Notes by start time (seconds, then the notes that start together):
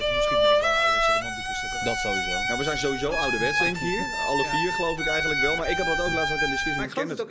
0.00 D5
0.62 E5
1.21 F#5
3.11 G#5
3.74 A5
4.97 F#5
5.63 G5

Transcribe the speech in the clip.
Of misschien ben ik wel een ouderwetse romanticus. Dat kan. Dat sowieso. Nou, we zijn sowieso ouderwets, denk ik hier. Alle Ja. vier geloof ik eigenlijk wel. Maar ik had dat ook laatst had ik een discussie maar ik met geloof het